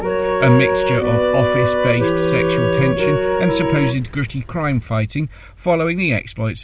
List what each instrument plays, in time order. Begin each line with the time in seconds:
0.00 tuba F#3, clarinet F#4 C#5, flute A#4
0.99 tuba B3, flute B4, clarinet D5
1.97 tuba E3, clarinet G4 C#5
2.96 tuba F#3, clarinet F#4, flute A#4
3.44 clarinet E4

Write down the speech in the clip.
A mixture of office based sexual tension and supposed gritty crime fighting following the exploits